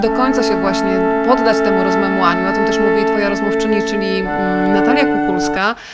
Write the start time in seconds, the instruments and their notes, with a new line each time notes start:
0.00 bassoon A3, clarinet C#4, oboe A4, flute E5
4.22 bassoon D3, clarinet D4, flute F#5